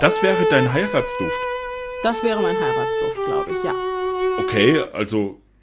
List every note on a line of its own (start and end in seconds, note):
0.01 0.69 A4
0.69 2.09 B4
2.11 3.15 A4
3.15 3.49 G4
3.49 4.86 F#4